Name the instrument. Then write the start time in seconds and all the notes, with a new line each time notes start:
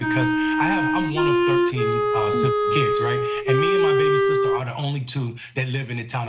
clarinet
0.00 D#4
1.13 F4
1.74 G#4
3.44 G4